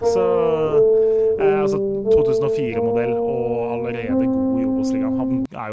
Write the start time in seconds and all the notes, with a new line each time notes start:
0.01 A#3
0.69 A3
1.38 G3
2.04 A3
2.71 A#3
4.07 C4